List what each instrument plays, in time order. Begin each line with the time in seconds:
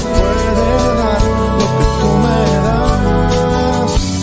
0.00 double bass G#3, trombone E4, saxophone B4, flute E5
0.53 flute D5
0.98 double bass A3, saxophone A4, flute C#5
1.99 double bass D3, trombone F#4, flute B4
2.50 flute C#5
2.78 flute D5
2.97 double bass E3, trombone E4, saxophone G#4, flute B4
3.51 trombone D4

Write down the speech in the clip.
puede dar lo que tú me das.